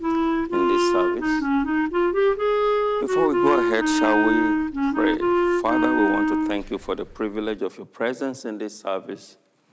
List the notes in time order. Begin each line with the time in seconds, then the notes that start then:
0.00 E4
0.49 F4
1.18 D#4
1.40 C#4
1.64 D#4
1.91 F4
2.12 G4
2.36 G#4
3.05 F#4
3.29 F4
3.76 D#4
4.72 C#4
4.92 D#4
5.18 F4
5.63 D#4